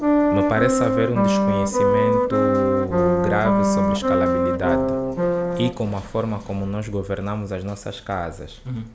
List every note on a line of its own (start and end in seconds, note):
0.00 0.53 D4
0.53 1.11 C4
1.14 1.71 G3
1.71 2.28 B3
2.29 2.87 C4
2.90 3.42 F3
3.42 4.00 G3
4.01 4.58 C4
4.60 5.16 C3
5.16 5.73 F3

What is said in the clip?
me parece haver um desconhecimento grave sobre escalabilidade e como a forma como nós governamos as nossas casas.